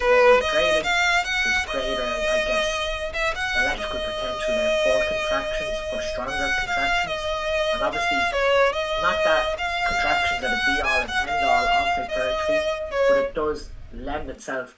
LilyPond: \new Staff \with { instrumentName = "violin" } { \time 4/4 \tempo 4 = 144 b'4 dis''4 f''4 fis''4 | dis''2.~ dis''8 e''8 | fis''4 dis''2.~ | dis''2. fis''4 |
f''4 dis''2 f''4 | cis''4 dis''2 f''4~ | f''4 fis''4 gis''8 fis''8 f''4~ | f''4 dis''2 cis''4 | }